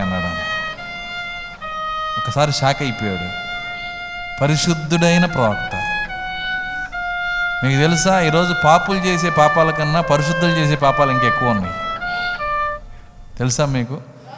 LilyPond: \new Staff \with { instrumentName = "oboe" } { \time 4/4 \tempo 4 = 150 dis''2 f''2 | dis''2 f''2~ | f''1~ | f''16 gis''4 f''8 fis''8 gis''4 fis''8.~ |
fis''4~ fis''16 f''2 fis''8.~ | fis''16 f''2 d''4.~ d''16~ | d''4 c''2 d''4~ | d''4 e''4 f''4 d''4 | }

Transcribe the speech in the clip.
అన్నాడంట. ఒకసారి షాక్ అయిపోయాడు. పరిశుద్ధుడైన ప్రవక్త. మీకు తెలుసా ఈరోజు పాపులు చేసే పాపాల కన్నా పరిశుద్ధులు చేసే పాపాలు ఇంకెక్కువ ఉన్నాయి. తెలుసా మీకు?